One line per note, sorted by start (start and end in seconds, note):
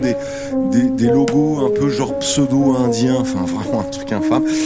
0.00 0.50 C#4
0.50 1.02 C4
1.04 1.54 A#3
1.54 2.06 G#3
2.07 2.59 C#4
2.59 2.84 C4
2.84 3.08 A#3
3.08 3.60 C4
3.64 4.15 C#4
4.15 4.65 D#4